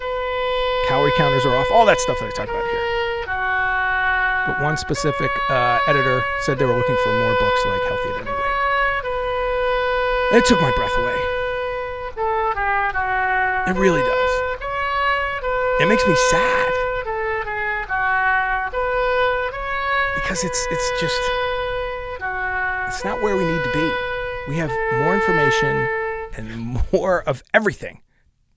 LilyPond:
\new Staff \with { instrumentName = "oboe" } { \time 4/4 \tempo 4 = 73 b'2. ais'4 | fis'2 cis''2 | b'2 cis''4 b'4~ | b'2~ b'8. a'8 g'8 fis'16~ |
fis'8. b'4 cis''4 b'4~ b'16~ | b'8. a'8 gis'8 fis'4 b'4 cis''16~ | cis''8. b'2~ b'16 fis'4 | b'2 a'2 | }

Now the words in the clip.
calorie counters are off, all that stuff that I talk about here. But one specific uh, editor said they were looking for more books like Healthy at Any Weight. It took my breath away. It really does. It makes me sad. Because it's it's just it's not where we need to be. We have more information and more of everything.